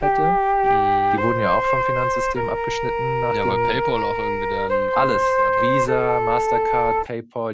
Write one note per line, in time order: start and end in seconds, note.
0.01 1.17 G4
1.17 2.35 C5
2.35 4.69 A#4
4.69 5.87 C5
5.87 7.04 A4